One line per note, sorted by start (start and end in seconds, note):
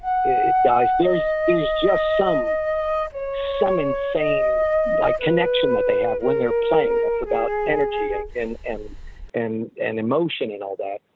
0.00 1.02 F#5
1.02 3.09 D#5
3.12 4.14 C#5
4.14 5.18 D#5
5.19 6.21 B4
6.21 7.25 A#4
7.25 8.28 G#4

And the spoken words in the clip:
uh, dies. There's there's just some some insane like connection that they have when they're playing. That's about energy and and and and, and emotion and all that.